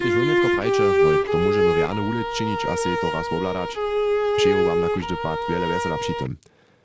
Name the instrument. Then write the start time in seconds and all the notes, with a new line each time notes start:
violin
0.00 F4
0.62 G4
1.26 G#4
1.89 A#4
3.74 G#4
5.01 A#4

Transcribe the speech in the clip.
też wynitko prajče, oj, to możemy reane ulic czynić, a si to raz obladać. Przyjął wam na każdy pad wiele wesela przy tym.